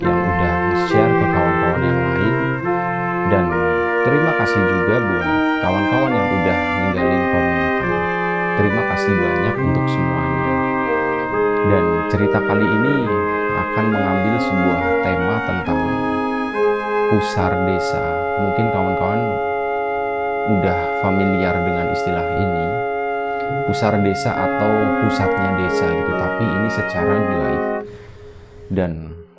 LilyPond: <<
  \new Staff \with { instrumentName = "trumpet" } { \time 4/4 \tempo 4 = 69 c''1 | d''2 g''4 f''4 | dis''4 d''2 c''4~ | c''2 ais'4 c''4 |
f''4. fis''8 gis''2 | f''1~ | f''1~ | f''2 dis''2 | }
  \new Staff \with { instrumentName = "trumpet" } { \time 4/4 a'4 g'8 a'8 ais'4 a'4 | ais'2~ ais'8 c''8 d''4 | c''2 b'4 g'4~ | g'4 gis'4 ais'4 gis'4~ |
gis'4 ais'4 gis'4 c''4 | cis''1~ | cis''1 | gis'4 ais'2 gis'8 fis'8 | }
  \new Staff \with { instrumentName = "saxophone" } { \time 4/4 f'4 g'4 f'8 e'8 f'4~ | f'2 dis'4 d'4 | g'4 gis'4 g'8 f'8 dis'4~ | dis'1 |
cis'2 dis'4 gis'4~ | gis'1~ | gis'1 | cis'2. c'4 | }
  \new Staff \with { instrumentName = "tuba" } { \time 4/4 f4 e4 c4 f4 | ais2 dis'4 b4 | c'4 f4 g4 c4 | c'8 ais8 gis4 g4 gis4 |
cis'8 c'8 ais4 c'4 gis4 | cis'1~ | cis'2. cis4 | cis'8 c'8 ais8 gis8 fis4 gis4 | }
>>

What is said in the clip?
yang udah nge-share ke kawan-kawan yang lain. Dan terima kasih juga buat kawan-kawan yang udah ninggalin komentar. Terima kasih banyak untuk semuanya. Dan cerita kali ini akan mengambil sebuah tema tentang pusar desa. Mungkin kawan-kawan udah familiar dengan istilah ini. Pusar desa atau pusatnya desa gitu, tapi ini secara gaib. Dan